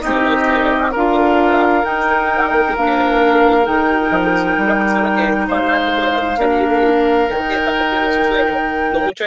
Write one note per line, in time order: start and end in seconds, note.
0.00 0.95 C4
0.00 0.91 D#4
0.00 0.91 G4
0.00 0.92 D#5
0.91 1.84 D4
0.91 1.84 F4
0.91 5.46 A#4
0.91 1.84 F5
1.84 2.74 D#4
1.84 2.75 D#4
1.84 2.75 G5
2.76 3.67 A#3
2.76 3.64 D4
2.76 3.66 F5
3.64 4.10 D#3
3.64 6.37 D#4
3.64 5.47 G5
4.10 4.56 F3
4.57 5.48 G3
5.48 6.36 G#3
5.48 6.38 C5
5.48 7.30 F5
6.36 7.27 A#3
6.36 7.29 D4
6.36 9.10 A#4
7.30 9.10 D#3
7.30 9.10 D#4
7.30 9.10 G5